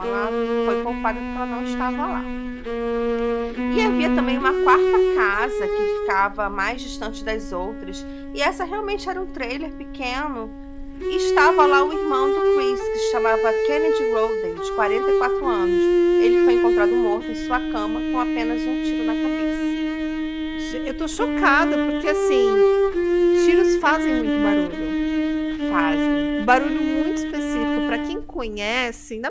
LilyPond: \new Staff \with { instrumentName = "viola" } { \time 4/4 \tempo 4 = 68 ais4 b2 ais4 | b4 fis'4 gis'4 cis'4~ | cis'1~ | cis'8 fis'4 g'4 a'4.~ |
a'8 g'4 f'2 dis'8~ | dis'1 | d'4 g'4 f'4 dis'8 d'8 | dis'4 d'4 dis'4 d'4 | }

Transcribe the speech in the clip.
ela foi poupada porque ela não estava lá. E havia também uma quarta casa que ficava mais distante das outras. E essa realmente era um trailer pequeno e estava lá o irmão do Chris, que se chamava Kennedy Roden, de 44 anos. Ele foi encontrado morto em sua cama com apenas um tiro na cabeça. Eu tô chocada, porque assim, tiros fazem muito barulho. Fazem. Barulho muito específico. Para quem conhece, ainda